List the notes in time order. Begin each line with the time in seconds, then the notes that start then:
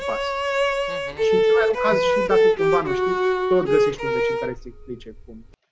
0.00 C#5
1.17 A4
1.74 B4
2.29 A4
2.57 G4
2.85 F#4
3.65 G#4
3.98 A#4